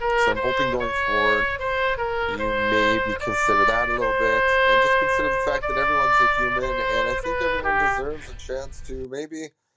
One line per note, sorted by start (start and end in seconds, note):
0.00 0.35 A#4
0.35 0.75 C5
0.79 1.59 C#5
1.59 1.97 C5
1.97 2.37 A#4
2.38 3.19 C5
3.19 4.00 D5
4.00 5.61 C5
5.61 6.61 D5
6.61 7.22 C5
7.23 7.63 B4
7.63 8.03 G4